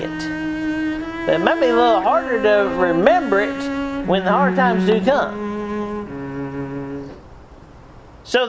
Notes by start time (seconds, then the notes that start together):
0.00 D#4
1.00 E4
2.04 C4
3.03 C#4
4.04 F#3
5.12 G#3
6.06 C#3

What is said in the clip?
it. But it might be a little harder to remember it when the hard times do come. So,